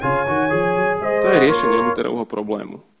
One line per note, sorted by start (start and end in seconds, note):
0.00 0.27 C#3
0.00 0.26 F4
0.00 0.98 C#5
0.00 0.98 G#5
0.27 0.52 D#3
0.27 0.49 F#4
0.49 0.76 F3
0.49 1.23 G#4
0.76 1.00 F#3
1.00 1.46 G#3
1.00 1.48 C5
1.00 1.48 D#5
1.25 1.48 F#4
1.46 1.95 A#3
1.46 1.97 F4
1.46 1.97 A#4
1.46 1.97 C#5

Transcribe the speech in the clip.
to je riešenie Luterovho problému.